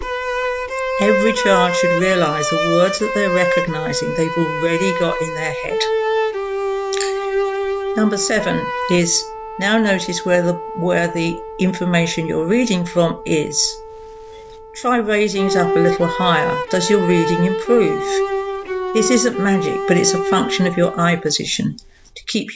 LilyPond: \new Staff \with { instrumentName = "violin" } { \time 4/4 \tempo 4 = 90 b'4 c''4 b'8 c''8 d''4~ | d''8 c''4 b'2~ b'8~ | b'8 a'4 g'2~ g'8~ | g'8 b'4 a'2~ a'8~ |
a'1~ | a'2. g'4 | b'4 a'4. g'4. | fis'4 g'2. | }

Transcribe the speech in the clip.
Every child should realize the words that they're recognizing they've already got in their head. Number seven is now notice where the, where the information you're reading from is. Try raising it up a little higher. Does your reading improve? This isn't magic, but it's a function of your eye position to keep